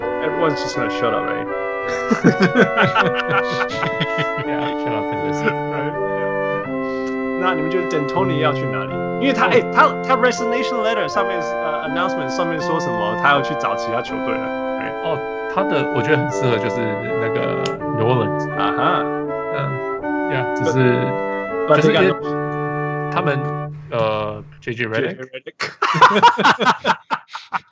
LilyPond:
<<
  \new Staff \with { instrumentName = "trumpet" } { \time 4/4 \tempo 4 = 81 b'2 e''4 fis''8 e''8 | d''4 e''4 fis''2 | d''4 e''2. | f''2. g''4~ |
g''4 a''4 g''2~ | g''4 fis''4 e''2 | d''2 e''4 fis''4 | e''2 d''2 | }
  \new Staff \with { instrumentName = "horn" } { \time 4/4 fis'4 b'2 cis''4 | b'4 a'2. | b'4 g'2. | a'2 c''4 d''4 |
c''2 d''4 c''4 | a'2 b'4 a'8 g'8 | fis'4 a'4. g'8 fis'4 | b'4 a'2. | }
  \new Staff \with { instrumentName = "trombone" } { \time 4/4 d'4 fis'4 g'4 fis'4~ | fis'4 e'4 d'2~ | d'4 c'2.~ | c'2 f'2 |
e'4 f'2 e'4~ | e'4 d'2 cis'4 | d'4 fis'4 e'4 d'4~ | d'4 cis'4 fis'2 | }
  \new Staff \with { instrumentName = "tuba" } { \time 4/4 b8 cis'8 d'4 cis'8 b8 ais4 | b4 cis'4 d'4 d4 | g4 c'2 c4 | f2 a4 ais4 |
c'4 f4 ais4 c'4 | cis'4 d'4 g4 a4 | d4 d'4 cis'4 d'4 | g4 a4 d2 | }
>>